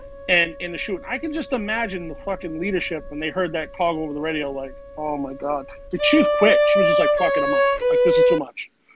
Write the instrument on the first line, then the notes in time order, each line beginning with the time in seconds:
violin
0.00 C#5
5.98 D5
7.18 C#5
7.81 B4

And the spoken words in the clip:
and in the shooting, I can just imagine the fucking leadership when they heard that call over the radio, like, oh my god, the chief quit. She was just like, fucking him out. Like this is too much,